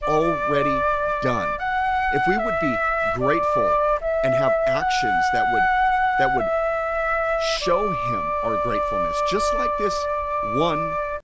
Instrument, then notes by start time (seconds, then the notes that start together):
flute
0.01 D5
1.59 F#5
2.38 E5
3.19 D5
4.00 E5
4.79 F#5
6.38 E5
7.60 D5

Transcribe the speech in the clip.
already done. If we would be grateful and have actions that would that would show him our gratefulness, just like this one